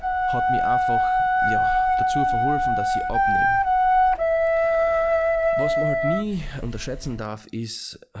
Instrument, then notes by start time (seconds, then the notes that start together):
flute
0.00 F#5
3.12 G5
3.63 F#5
4.17 E5